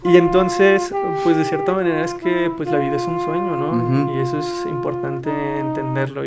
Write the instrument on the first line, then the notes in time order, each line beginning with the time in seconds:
saxophone
0.02 F4
0.89 G4
1.76 F4
2.19 E4
2.61 F4
5.21 D#4